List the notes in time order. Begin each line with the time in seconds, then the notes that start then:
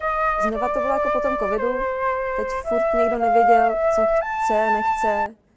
0.00 D#5
0.54 D5
1.57 C5
2.63 E5
3.18 F5
3.68 E5
4.21 A5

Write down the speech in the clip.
znova to bylo jako po tom covidu, teď furt někdo nevěděl, co chce, nechce,